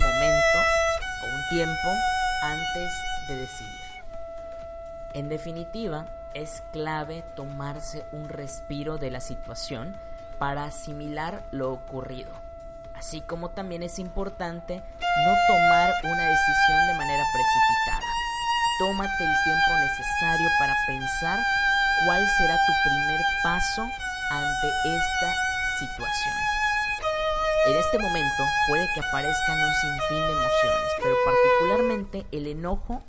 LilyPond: \new Staff \with { instrumentName = "violin" } { \time 4/4 \tempo 4 = 60 e''4 fis''2. | e''1~ | e''1~ | e''2. f''4 |
g''4 a''4 ais''4 g''4 | gis''4 g''2. | fis''2 gis''4 dis''4 | gis''4 fis''4 dis''4 b'4 | }